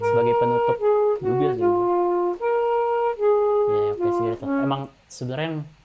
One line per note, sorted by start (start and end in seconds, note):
0.00 0.77 A#4
0.77 1.17 G#4
1.19 1.56 F#4
1.56 2.36 F4
2.40 3.15 A#4
3.15 3.95 G#4
3.95 4.35 F4
4.40 4.79 C#4